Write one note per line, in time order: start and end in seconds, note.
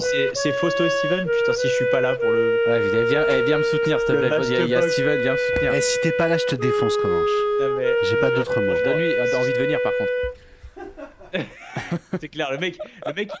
0.00 0.31 B4
0.34 1.25 C#5
1.25 1.56 A#4
1.56 2.18 B4
2.18 4.68 A#4
4.68 6.56 B4
6.58 7.81 G#4
7.81 8.44 A#4
8.46 10.34 B4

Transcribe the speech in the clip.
C'est c'est Fausto et Steven? Putain, si je suis pas là pour le. Ouais, viens, eh, viens me soutenir, s'il te plaît. Il y a, de il y a boxe. Steven, viens me soutenir. Eh, si t'es pas là, je te défonce, Comanche. J'ai pas d'autres mots. Donne-lui euh, envie de venir par contre. C'est clair, le mec, le mec.